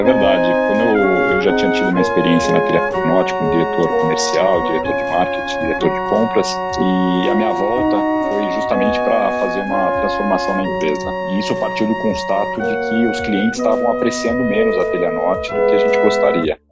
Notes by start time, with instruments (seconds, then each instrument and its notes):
0.00 tuba C4, trombone D#4, horn C5, trumpet G#5
0.95 tuba C#4, horn G#4, trumpet F5
1.01 trombone C#4
1.45 tuba C4, trombone D#4, trumpet F#5
1.91 tuba A#3, trombone F4, horn C#5, trumpet G#5
2.42 tuba G#3
2.92 tuba F#3, trombone F#4, trumpet A#5
3.39 tuba G#3
3.89 tuba A#3
4.38 tuba F#3
4.59 tuba B3
4.84 tuba C#4, trombone F4, trumpet G#5
5.79 tuba F#3, trombone F#4, trumpet A#5
6.77 tuba F#4
7.25 tuba F4
7.75 tuba D#4, horn D#5
8.20 tuba C#4
8.71 tuba B3, trumpet G#5
9.67 tuba C#4, trombone F4, horn C#5
10.63 tuba F#3, trombone F#4, trumpet A#5
12.58 tuba A#3, trumpet F#5
13.55 tuba B3, horn B4, trumpet D#5
14.52 tuba A3
15.48 tuba G#3, trombone B3, trumpet E5